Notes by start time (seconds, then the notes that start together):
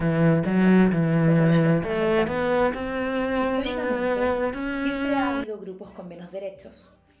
0.00 E3
0.45 F#3
0.91 E3
1.83 A3
2.27 B3
2.74 C4
3.64 B3
4.53 C#4